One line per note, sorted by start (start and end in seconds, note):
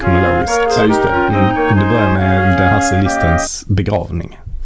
0.00 0.22 C#4
0.00 0.44 F4
0.00 0.43 G#4
0.00 0.87 F5
0.24 0.45 C4
0.45 0.86 A#3
0.45 0.66 A#4
0.45 0.67 C#5
0.66 0.87 G#4
0.66 0.88 C5
0.86 1.08 D#4
0.86 1.08 G4
0.86 1.31 A#4
0.86 1.74 G5
1.09 1.31 C#4
1.09 1.31 F4
1.31 1.54 C4
1.31 2.17 D#4
1.31 1.53 D#5
1.54 1.73 A#3
1.54 1.75 C#5
1.73 2.17 G#3
1.73 2.19 C5
1.73 2.17 G#5
2.17 3.00 C#4
2.17 3.47 C#4
2.17 3.04 G#4
2.17 3.03 F5
3.00 3.43 A#3
3.00 3.47 G4
3.00 3.47 D#5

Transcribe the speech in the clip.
kronologiskt. ja, just det. Mm. Det börjar med den här cellistens begravning.